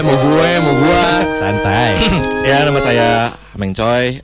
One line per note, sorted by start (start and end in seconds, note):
0.00 0.52 C4
0.00 0.54 G4
0.00 0.54 C5
0.00 0.53 D#5
0.52 1.05 D4
0.52 1.05 F4
0.52 2.14 A#4
0.52 1.06 F5
1.05 2.65 D#4
1.05 2.14 D#4
1.05 2.14 G5
2.14 2.67 C4
2.14 3.19 G#4
2.14 2.67 G#5
2.67 3.19 C#4
2.67 2.92 C#4
2.67 2.93 F5
2.92 3.18 D#4
2.92 3.19 F#5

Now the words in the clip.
Mau gue, mau gua, santai. Ya nama saya Meng Choi.